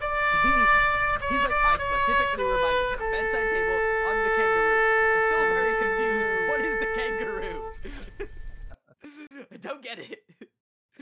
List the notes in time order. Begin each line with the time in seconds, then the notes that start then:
0.00 D5
1.20 C#5
1.49 D5
1.78 C#5
2.37 B4
2.99 A4